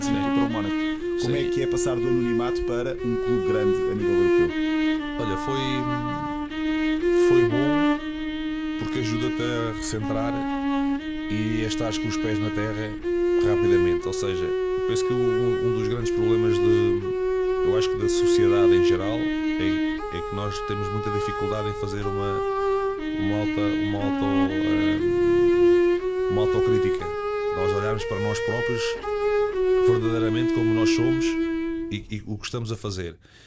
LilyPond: \new Staff \with { instrumentName = "viola" } { \time 4/4 \tempo 4 = 60 cis'8 dis'8 f'2 fis'4 | f'8 dis'8 d'4. dis'8 f'8 d'8 | dis'2 cis'4 dis'4~ | dis'4 f'4 fis'2 |
f'4 fis'4 f'4 dis'4 | gis'2 g'4 dis'4 | cis'8 dis'8 f'4 fis'4 gis'4 | ais'4 gis'8 fis'8 e'2 | }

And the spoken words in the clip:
assim sim. tu para o Mónaco. Como sim. é que é passar do anonimato para um clube grande a nível europeu? Olha, foi foi bom porque ajuda-te a recentrar e a estar com os pés na terra rapidamente. Ou seja, penso que um dos grandes problemas de eu acho que da sociedade em geral é, é que nós temos muita dificuldade em fazer uma uma alta uma auto um, uma autocrítica. Nós olharmos para nós próprios verdadeiramente como nós somos e, e, o que estamos a fazer.